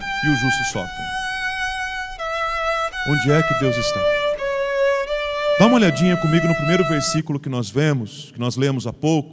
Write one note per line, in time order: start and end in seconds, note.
0.00 0.72 G5
0.74 2.18 F#5
2.18 2.90 E5
2.92 3.28 F#5
3.28 3.62 E5
3.62 4.34 D5
4.38 5.06 C#5
5.06 5.78 D5
5.81 7.21 E5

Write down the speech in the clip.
e os justos sofrem? Onde é que Deus está? Dá uma olhadinha comigo no primeiro versículo que nós vemos, que nós lemos há pouco,